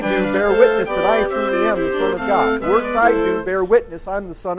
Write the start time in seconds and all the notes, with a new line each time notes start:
0.00 G3 D4 B4 G5
0.23 F5
0.44 A3 A4 C5
0.85 B3 G4 D5 G5
1.29 C4 C5 E5
1.51 F4 D5
1.74 E4 G4 C5
1.92 A#3 D4
2.16 A3 C4 A4 F5
2.60 G#3 B3 B4 E5
2.83 D5
3.01 A3 E4 A4 C5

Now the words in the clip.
do bear witness that I truly am the Son of God. The works I do bear witness I'm the Son